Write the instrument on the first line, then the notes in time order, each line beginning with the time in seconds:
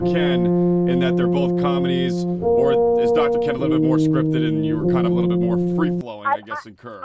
tuba
0.00 F3
2.41 A#3
3.58 D#3
4.82 F3